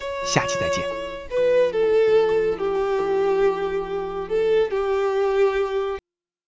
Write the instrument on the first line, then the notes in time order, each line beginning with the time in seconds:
violin
0.00 C#5
1.30 B4
1.72 A4
2.57 G4
4.29 A4
4.70 G4